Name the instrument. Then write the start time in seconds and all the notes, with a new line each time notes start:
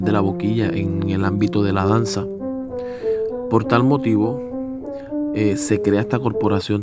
tuba
0.01 F3
0.59 E3
1.21 F3
1.79 G3
2.39 C4
2.70 B3
3.01 A3
3.29 B3
3.63 C4
4.21 B3
4.50 C4
4.83 C#4
5.09 D4
5.68 G#3
6.32 A3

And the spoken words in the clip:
de la boquilla en el ámbito de la danza. Por tal motivo, eh, se crea esta corporación